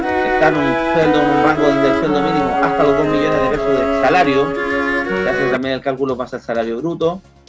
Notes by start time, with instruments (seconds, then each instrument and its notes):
0.00 bassoon D#4, cello F#4, clarinet B4, flute F#5
0.50 bassoon E4, cello E4, flute G#5
1.02 bassoon B3, cello D#4, flute F#5
1.29 clarinet A4
1.55 bassoon C#4, cello E4, clarinet G#4, flute E5
2.03 bassoon F#3, cello C#4, clarinet A4, flute F#5
2.54 bassoon C#4, clarinet G#4
2.81 flute E5
3.03 bassoon G#3, cello C4, flute D#5
3.55 bassoon C#3, cello C#4, flute E5
4.05 flute C#5
4.55 bassoon C#4, cello F4
5.05 bassoon F#3, cello F#4, clarinet A#4
5.31 bassoon G#3, clarinet B4